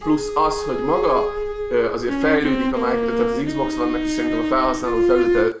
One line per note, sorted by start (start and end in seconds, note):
0.01 2.07 G#4
2.07 2.41 C#4
2.42 2.75 C4
2.75 3.44 A#3
3.46 4.84 D#4
4.85 5.52 F4